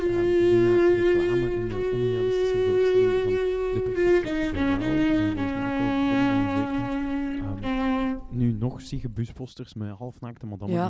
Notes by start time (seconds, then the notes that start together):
0.00 F4
1.71 F#4
3.95 F4
4.25 D#4
4.55 C#4
4.80 D#4
5.36 C#4
7.62 C4